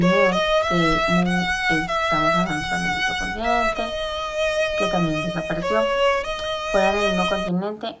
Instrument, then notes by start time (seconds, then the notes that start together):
violin
0.01 C#5
0.32 D#5
0.62 E5
1.25 F#5
1.87 E5
2.45 F#5
3.43 E5
3.74 D#5
5.62 C#5
6.24 D#5